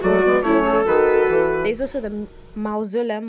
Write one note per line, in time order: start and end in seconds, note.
0.00 0.24 F#3
0.00 0.22 A3
0.00 0.43 F#4
0.00 0.42 D5
0.25 0.42 G#3
0.25 0.42 B3
0.42 0.84 A3
0.42 0.85 C#4
0.42 0.63 E4
0.42 0.85 C#5
0.63 1.70 A4
0.85 1.28 D#3
0.85 1.71 F#4
0.85 1.72 B4
1.28 1.71 E3